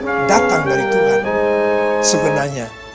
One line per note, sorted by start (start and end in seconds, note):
0.00 0.30 C#4
0.00 0.77 C#4
0.00 0.61 G#4
0.00 0.65 F5
0.33 0.63 B3
0.63 1.24 G3
0.63 1.22 A#4
0.63 1.24 G5
0.77 1.22 A#3
1.22 2.44 G#3
1.22 2.44 D#4
1.22 2.43 C5
1.22 2.44 G#5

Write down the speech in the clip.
datang dari Tuhan, sebenarnya